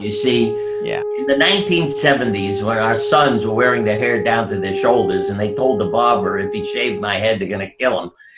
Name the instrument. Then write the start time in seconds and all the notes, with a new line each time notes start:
horn
0.00 G#4
2.21 G4
2.67 G#4
4.46 G4
5.36 G#4